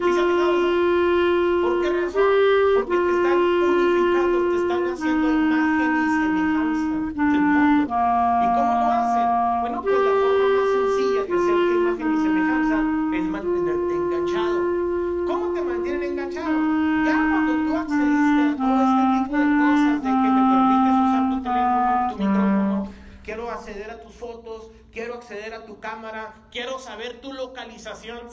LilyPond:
\new Staff \with { instrumentName = "clarinet" } { \time 4/4 \tempo 4 = 84 f'2. g'4 | f'2. dis'4~ | dis'2 d'4 ais4~ | ais4.~ ais16 g'2 f'16~ |
f'8. dis'2 f'4~ f'16~ | f'2. dis'4~ | dis'4 d'4 c'4 d'4 | c'2 b4 g4 | }